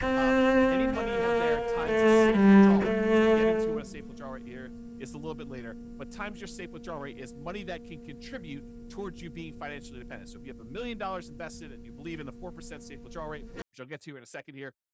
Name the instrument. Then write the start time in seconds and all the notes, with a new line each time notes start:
cello
0.01 C4
0.94 A#3
1.87 A3
2.34 G3
2.84 A3
3.77 A#3